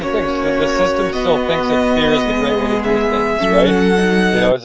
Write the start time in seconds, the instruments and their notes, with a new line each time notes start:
0.00 cello A#3, viola C#4, violin F#4 C#5
1.12 viola B3, cello B3, violin D#5
2.24 cello G#3
2.30 violin G#4
2.83 violin E5
3.38 cello F#3, viola C#4, violin A4
3.65 violin F#5
3.97 viola D#4